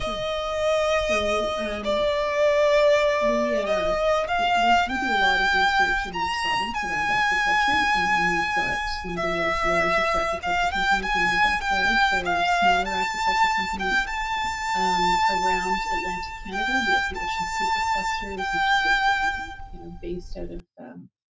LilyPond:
\new Staff \with { instrumentName = "violin" } { \time 4/4 \tempo 4 = 98 dis''2. d''4~ | d''2 dis''4 f''4 | g''2 ais''4 gis''4~ | gis''2. e''4~ |
e''4 f''8 g''8 gis''4 g''4 | f''4 a''4. g''8 a''4~ | a''2. g''4 | a''2 g''2 | }